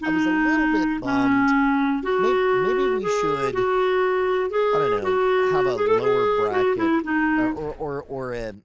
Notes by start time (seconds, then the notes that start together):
0.00 D#4
1.03 C#4
2.03 F#4
3.01 G#4
3.52 F#4
4.50 G#4
5.02 F#4
5.75 G#4
5.87 A4
6.01 G#4
6.50 F#4
6.76 E4
7.03 D#4